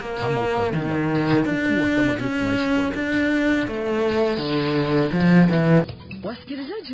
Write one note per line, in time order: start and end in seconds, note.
0.00 0.73 A#3
0.74 1.45 D#3
1.45 2.18 D4
2.19 2.92 C#4
2.94 3.67 D4
3.67 4.37 A3
4.37 5.11 D3
5.12 5.48 F3
5.50 5.84 E3